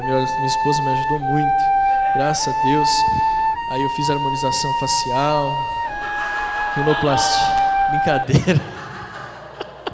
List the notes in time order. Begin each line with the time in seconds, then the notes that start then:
0.00 A5
1.20 G5
2.37 A5
3.55 A#5
5.87 G#5
7.09 G5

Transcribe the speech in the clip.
Minha, minha esposa me ajudou muito, graças a Deus. Aí eu fiz harmonização facial, rinoplastia, brincadeira.